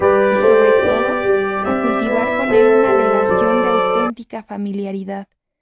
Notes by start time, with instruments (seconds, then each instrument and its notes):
0.00 tuba G3, trombone G4, horn B4, trumpet D5
0.41 tuba A3, horn C5
0.81 tuba B3, horn D5
1.23 tuba G3
1.64 tuba C4, trumpet E5
2.05 tuba B3, trombone E4
2.47 tuba A3, trombone A4, horn C5
2.86 tuba G3
3.28 tuba F#3, trumpet D5